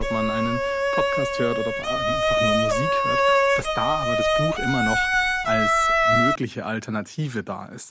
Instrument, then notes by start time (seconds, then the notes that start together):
violin
0.02 C#5
1.83 D#5
2.70 C#5
3.64 D#5
4.56 F#5
5.45 E5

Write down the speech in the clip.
ob man einen Podcast hört oder ob man einfach nur Musik hört, dass da aber das Buch immer noch als mögliche Alternative da ist.